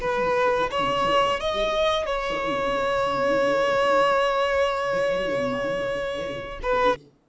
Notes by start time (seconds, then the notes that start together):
0.00 B4
0.71 C#5
1.40 D#5
2.06 C#5
6.62 B4